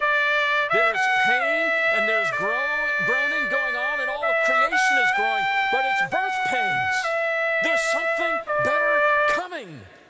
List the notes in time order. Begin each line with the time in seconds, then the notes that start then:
0.00 D5
0.69 E5
0.94 F#5
1.40 E5
2.32 D5
4.21 E5
4.71 F#5
5.13 G5
6.11 F#5
7.03 E5
8.46 D5